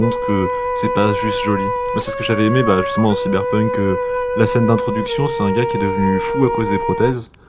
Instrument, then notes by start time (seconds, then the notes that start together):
flute
0.00 B4
2.05 C#5
3.08 B4
5.08 A#4